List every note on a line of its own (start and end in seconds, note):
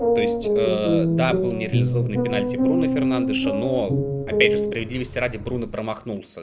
0.00 0.43 A#3
0.43 0.64 G#3
0.64 0.84 F#3
0.84 1.27 E3
1.30 1.71 F#3
1.71 2.15 B2
2.15 2.57 B3
2.57 3.43 C4
3.43 3.87 C#4
3.89 4.29 C#3
4.29 4.73 G#3